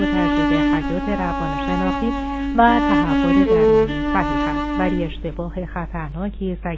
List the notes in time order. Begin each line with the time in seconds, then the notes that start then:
0.00 D4
0.80 C#4
2.67 D4
3.06 C#4
3.46 A3
3.87 D4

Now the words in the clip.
و تجرید حیات روانشناختی و تحول درونی صحیح است ولی اشتباه خطرناکی